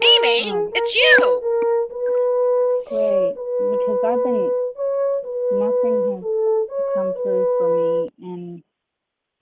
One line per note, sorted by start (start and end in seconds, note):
0.00 0.46 A#4
0.47 0.71 G#4
0.71 0.95 A#4
0.98 1.42 B4
1.42 1.89 A#4
1.90 2.85 B4
2.87 3.35 C#5
3.35 4.75 B4
4.75 5.23 C#5
5.23 6.18 B4
6.21 6.68 A4
6.68 7.15 C#5
7.15 8.08 B4